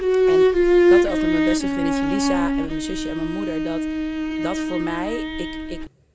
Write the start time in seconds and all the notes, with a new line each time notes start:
0.00 F#4
0.53 F4
1.07 D#4
1.59 C#4
2.69 D#4